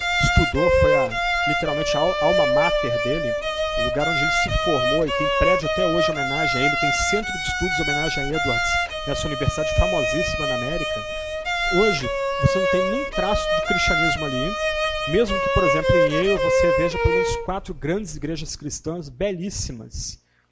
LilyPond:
\new Staff \with { instrumentName = "violin" } { \time 4/4 \tempo 4 = 110 f''4 c''4 f''4 d''4~ | d''2~ d''16 dis''4 f''8.~ | f''16 dis''4 cis''4 dis''4 f''8.~ | f''4~ f''16 fis''2 f''8.~ |
f''16 dis''2.~ dis''8.~ | dis''4 f''4 cis''2 | dis''4 f''4 dis''2 | cis''4 c''8 cis''16 dis''16 c''4 ais'4 | }